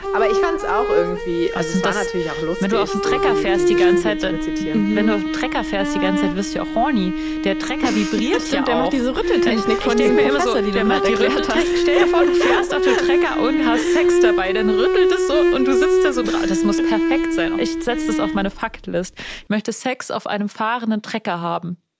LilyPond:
\new Staff \with { instrumentName = "viola" } { \time 4/4 \tempo 4 = 104 g'4 gis'4 ais'2~ | ais'4 g'4 f'4 dis'4~ | dis'2 d'4 dis'4~ | dis'1 |
f'8 g'8 gis'4 g'2 | f'2 fis'8 f'8 dis'4 | f'4 fis'4. f'8 fis'4 | e'2. dis'4 | }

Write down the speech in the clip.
aber ich fand es auch irgendwie, also, also es war natürlich auch lustig. Wenn du auf dem Trecker so fährst die, die ganze Zeit, mhm. wenn du auf dem Trecker fährst die ganze Zeit, wirst du ja auch horny. Der Trecker vibriert Stimmt, ja der macht diese Rütteltechnik von diesem mir immer so, die der macht die Rütteltechnik. Stell dir vor, du fährst auf dem Trecker und hast Sex dabei, dann rüttelt es so und du sitzt da so dran. Das muss perfekt sein. Ich setze das auf meine Faktlist. Ich möchte Sex auf einem fahrenden Trecker haben.